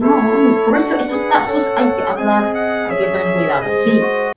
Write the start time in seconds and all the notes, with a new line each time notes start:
0.00 A3 E4 A4 C#5
0.70 D4 F#4 F#5
1.07 G#4 B4
1.45 C#4 A4 C#5
2.16 C4 G#4 D#5 G#5
2.54 F#5
2.88 C#4 C#5 E5
3.61 G#3 C5 D#5
4.00 F#4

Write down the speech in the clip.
No, por eso esos casos hay que hablar Hay que tener cuidado. Sí,